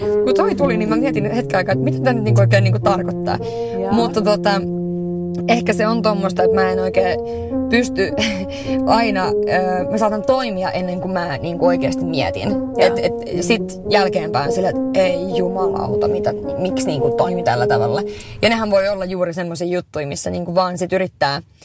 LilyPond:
\new Staff \with { instrumentName = "tuba" } { \time 4/4 \tempo 4 = 106 gis8 g8 f8 dis8 cis4 c4 | ais,4 f4 ais4 f4~ | f2.~ f16 a8.~ | a16 ais4 c'4 cis'4 c'8.~ |
c'16 gis4 cis'2~ cis'8.~ | cis'8 c'4 cis'8 c'8 ais4 f8 | fis8 gis4 ais8 c'8 cis'8 ais8 g8 | gis4 cis'8 c'8 ais4 gis4 | }